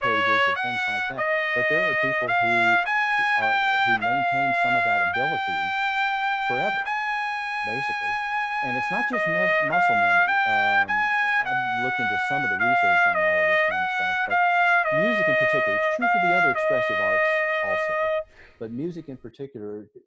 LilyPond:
\new Staff \with { instrumentName = "trumpet" } { \time 4/4 \tempo 4 = 105 cis''4 fis''4 dis''2 | f''4 gis''4 g''4 f''4~ | f''4 g''2. | gis''1 |
dis''4 f''4 g''4 gis''4 | fis''2 f''4 dis''4 | fis''4 f''4 dis''2 | f''4 dis''2. | }